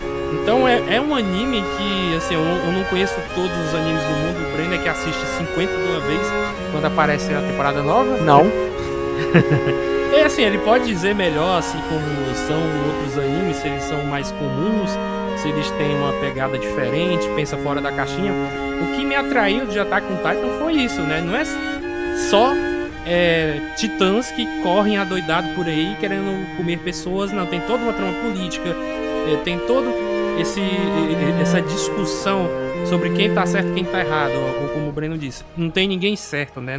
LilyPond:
<<
  \new Staff \with { instrumentName = "violin" } { \time 4/4 \tempo 4 = 55 cis''4 f''4 g''4 gis''4 | f''4 fis''8 f''8 dis''2 | cis''2 fis''2 | f''4 dis''4 cis''4 c''4 |
f''2 dis''4 f''8 fis''8 | gis''4 g''2.~ | g''4 f''4 dis''4 d''4 | dis''8 d''8 c''2 d''4 | }
  \new Staff \with { instrumentName = "violin" } { \time 4/4 gis'4 cis''2 dis''4 | cis''2. c''4 | gis'2 ais'4 gis'4~ | gis'4 ais'2 gis'4~ |
gis'1 | ais'1~ | ais'2~ ais'8 a'8 ais'4~ | ais'2 a'4 ais'4 | }
  \new Staff \with { instrumentName = "viola" } { \time 4/4 f'4 gis'4 ais'4 gis'4~ | gis'4 fis'8 gis'8 ais'4 gis'8 fis'8 | f'4. dis'8 cis'4 dis'4 | cis'4 ais2 dis'4 |
cis'2 gis4 cis'8 dis'8 | f'4 dis'2.~ | dis'4 d'4 dis'4 f'4 | g'2 f'2 | }
  \new Staff \with { instrumentName = "cello" } { \time 4/4 cis4 cis'4 c'8 ais8 c'4 | cis'8 c'8 ais8 gis8 fis4 gis4 | cis4 cis'8 b8 ais4 c'4 | cis'4 g2 gis4 |
cis4 cis'4 c'4 cis'4 | d'4 dis'2 dis4~ | dis4 ais4 c'4 ais8 gis8 | g8 f8 dis8 c8 f4 ais,4 | }
>>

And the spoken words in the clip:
Então é, é um anime que, assim, eu, eu não conheço todos os animes do mundo. O Breno é que assiste 50 de uma vez quando aparece a temporada nova. Não. é assim, ele pode dizer melhor, assim, como são outros animes, se eles são mais comuns, se eles têm uma pegada diferente, pensa fora da caixinha. O que me atraiu de Attack on Titan foi isso, né? Não é só é, titãs que correm adoidado por aí querendo comer pessoas, não. Tem toda uma trama política, é, tem todo esse, essa discussão sobre quem tá certo e quem tá errado, ou como o Breno disse, não tem ninguém certo, né?